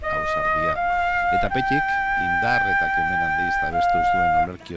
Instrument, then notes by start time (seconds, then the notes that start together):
flute
0.02 D#5
0.75 F5
1.49 G5
3.71 F5